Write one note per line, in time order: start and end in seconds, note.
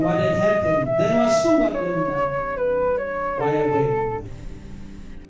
0.00 0.85 D#5
0.85 1.69 E5
1.72 2.57 C#5
2.57 2.97 B4
2.97 3.40 C#5
3.40 4.24 A4